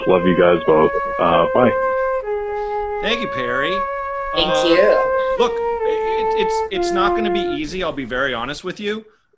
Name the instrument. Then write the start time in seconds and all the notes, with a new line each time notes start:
flute
0.00 C5
0.43 C#5
1.32 C5
2.22 G#4
3.08 C#5
4.47 C5
5.36 A#4
5.79 A4
6.72 F4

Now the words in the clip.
Love you guys both. Uh, bye. Thank you, Perry. Thank Uh, you. Look, it, it's it's not going to be easy. I'll be very honest with you,